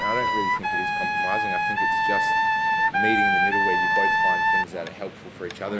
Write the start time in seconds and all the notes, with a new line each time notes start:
0.00 B5
0.62 G#5
1.75 A5
2.93 G5
3.51 A5